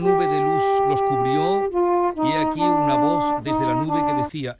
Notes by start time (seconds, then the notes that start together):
0.00 G4
1.69 F4
2.13 D#4
2.55 D4
3.43 D#4
3.85 D4